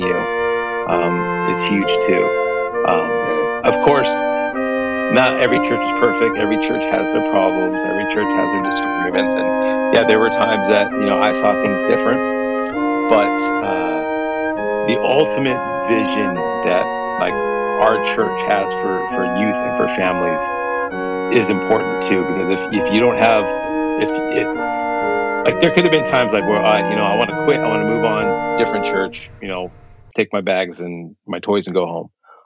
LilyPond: <<
  \new Staff \with { instrumentName = "trumpet" } { \time 4/4 \tempo 4 = 66 d''4 c''4 f''4 d''4 | g''4 dis''4 f''4 g''4~ | g''8 gis''8 ais''8 g''8 gis''4 g''4 | dis''2 f''4 g''4 |
gis''2 ais''4 gis''4 | ais''4 gis''2 fis''4~ | fis''4 gis''4. fis''8 f''4 | dis''4 gis''4 fis''4 f''4 | }
  \new Staff \with { instrumentName = "horn" } { \time 4/4 ais'4 a'4 c''4 ais'4 | d''4 c''4. ais'4.~ | ais'2 c''4 d''4 | c''2 ais'2 |
c''4 cis''2 b'4 | ais'4 dis''4 cis''8 b'8 ais'4~ | ais'4 b'4 ais'2~ | ais'4 b'4 ais'4. gis'8 | }
  \new Staff \with { instrumentName = "trombone" } { \time 4/4 f'1 | d'4 g'4 f'4 dis'4~ | dis'4 f'4 dis'4 d'4 | g'4 gis'4 f'4 dis'4~ |
dis'4 f'4 fis'4 f'4 | fis'2 f'4 cis'4~ | cis'4 dis'2 d'4 | dis'4 d'4 dis'4 d'4 | }
  \new Staff \with { instrumentName = "tuba" } { \time 4/4 ais4 f4 a4 ais4 | b4 c'4 d'4 dis'4~ | dis'4 d'4 c'4 b4 | c'2 d'4 dis'4 |
gis4 cis'8 c'8 ais4 gis4 | fis4 b4 cis'4 fis4~ | fis4 b8 cis'8 dis'4 ais8 gis8 | fis4 f4 dis4 ais4 | }
>>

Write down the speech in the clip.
you um, is huge too. Um, yeah. Of course, not every church is perfect. Every church has their problems. Every church has their disagreements. And yeah, there were times that you know I saw things different, but uh, the ultimate vision that like our church has for for youth and for families is important too. Because if if you don't have if, if like there could have been times like where I, you know, I want to quit, I want to move on, different church, you know, take my bags and my toys and go home.